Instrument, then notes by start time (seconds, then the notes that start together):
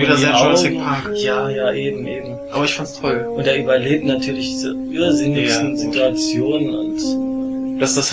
tuba
0.00 C4
1.03 G#3
2.02 C#4
3.04 A#3
4.01 C4
5.03 D4
6.04 D#4
7.02 C4